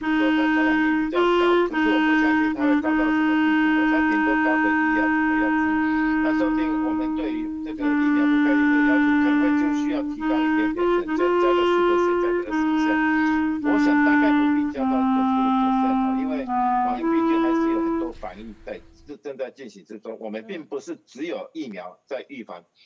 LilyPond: \new Staff \with { instrumentName = "clarinet" } { \time 4/4 \tempo 4 = 106 dis'2 f'4 dis'4~ | dis'8 d'8 dis'2.~ | dis'1~ | dis'4.~ dis'16 d'2~ d'16~ |
d'2 dis'4 f'8 dis'16 f'16~ | f'2 dis'2 | d'2 c'2~ | c'4 b4 e'2 | }